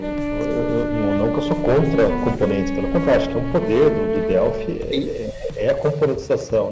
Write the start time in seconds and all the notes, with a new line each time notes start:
0.00 D4
1.78 C#4
2.07 B3
2.38 C#4
3.57 A3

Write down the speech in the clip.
eu, eu, não que eu sou contra componentes, pelo contrário, acho que é um poder do, do Delphi, é, é, a componentização.